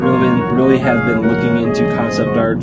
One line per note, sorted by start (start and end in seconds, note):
0.00 0.39 A#3
0.00 0.39 F4
0.00 0.60 A#4
0.00 0.59 C#5
0.39 0.81 F#3
0.39 0.80 F#4
0.60 0.80 C5
0.60 0.82 D#5
0.80 1.22 C#4
0.80 1.21 G#4
0.80 2.03 C#5
0.80 1.21 F5
1.21 1.62 F#3
1.21 1.62 A#4
1.21 1.62 F#5
1.63 2.45 G#3
1.63 2.24 G#4
1.63 2.46 D#5
2.04 2.44 C5
2.25 2.45 F#4